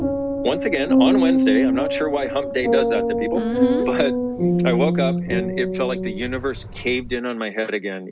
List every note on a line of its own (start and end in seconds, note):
0.00 0.88 C#4
0.88 1.74 C4
1.74 2.62 C#4
2.64 3.53 A#3
3.53 4.38 B3
4.38 5.27 F3
5.29 6.17 F#3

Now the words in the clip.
once again on Wednesday, I'm not sure why hump day does that to people, mm-hmm. but I woke up and it felt like the universe caved in on my head again,